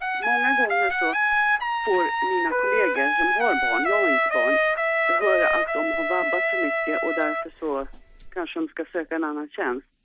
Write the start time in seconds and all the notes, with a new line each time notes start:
0.00 F#5
0.22 G#5
0.69 F5
0.90 F#5
1.13 G#5
1.60 A#5
2.50 B4
2.95 G#5
3.40 F#5
3.85 E5
4.30 D#5
4.76 E5
5.20 D#5
5.66 E5